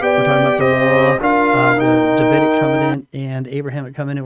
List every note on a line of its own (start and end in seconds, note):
0.00 0.59 B3
0.00 1.18 G4
0.00 0.61 D5
0.00 0.60 G5
0.59 1.18 C4
0.59 1.19 C5
0.59 1.19 D#5
1.20 1.77 D4
1.20 1.77 F4
1.20 2.94 A#4
1.20 1.79 F5
1.77 2.94 D#4
1.77 2.94 G5